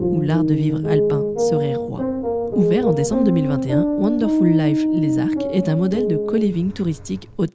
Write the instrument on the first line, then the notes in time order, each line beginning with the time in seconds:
tuba
0.00 F3
0.27 D#3
0.83 G#3
1.35 A#3
1.97 C4
2.23 A#3
2.51 G#3
2.82 A#3
3.11 C4
3.69 D4
4.22 D#4
5.35 C#4
5.92 G#3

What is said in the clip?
où l'art de vivre alpin serait roi. Ouvert en décembre 2021, Wonderful Life Les Arcs est un modèle de co-living touristique haut de